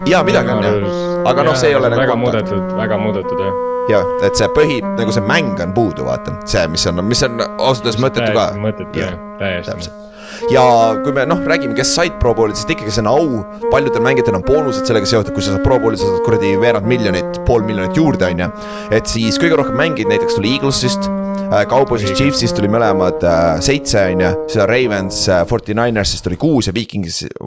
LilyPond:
\new Staff \with { instrumentName = "bassoon" } { \time 4/4 \tempo 4 = 75 fis4 f4 cis4 fis4 | b2 g4 gis4~ | gis1~ | gis4 ais8 c'8 cis'4 gis4~ |
gis4 ais4 c'4 cis'4 | ais4 f4 fis4 gis4 | cis'8 c'8 ais8 gis8 g4 gis8 c'8 | f8 dis8 cis4 dis4 gis,4 | }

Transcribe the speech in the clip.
jaa, midagi on jah, Aga noh, see ei ole nagu väga muudetud, väga muudetud jah. jah, et see põhi, nagu see mäng on puudu, vaata, see, mis on, mis on ausalt öeldes mõttetu ka. mõttetu jah, täiesti. ja kui me noh, räägime, kes said Pro Bowli, sest ikkagi see on au, paljudel mängijatel on boonused sellega seotud, kui sa saad Pro Bowli, sa saad kuradi veerand miljonit, pool miljonit juurde, on ju. et siis kõige rohkem mängijaid näiteks tuli Eaglesist, Cowboysist, Õige. Chiefsist tuli mõlemad äh, seitse, on ju, seda Ravens, Forty Ninersist oli kuus ja Vikingis,